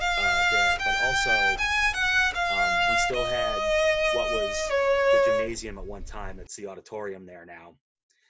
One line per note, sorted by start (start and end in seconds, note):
0.00 0.78 F5
0.79 1.57 G5
1.58 1.94 G#5
1.94 2.33 F#5
2.34 3.12 F5
3.13 4.69 D#5
4.69 5.47 C#5